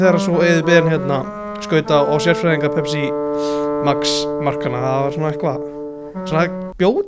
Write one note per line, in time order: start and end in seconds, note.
0.01 0.31 G3
0.31 0.61 F#3
0.61 0.92 E3
0.93 1.22 F#3
1.22 1.83 G#3
1.84 2.45 A3
2.45 6.12 D3
6.13 6.72 F#3